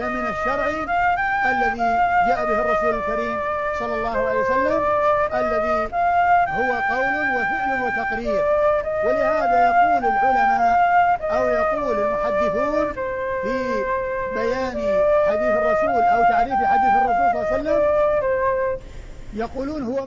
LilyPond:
\new Staff \with { instrumentName = "flute" } { \time 4/4 \tempo 4 = 102 dis''4. f''8 g''4 f''4 | dis''4 d''2 c''4 | d''4 dis''4 f''4 g''4~ | g''2 d''4 dis''4 |
f''4 g''4 f''4 dis''4 | d''2 c''2~ | c''4 d''4 dis''4 f''4 | g''4 f''8 dis''8 d''4 c''4 | }